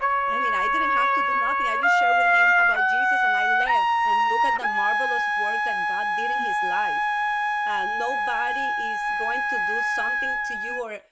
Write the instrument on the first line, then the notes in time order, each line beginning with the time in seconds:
trumpet
0.00 C#5
1.82 F5
2.75 F#5
3.66 A#5
4.61 G#5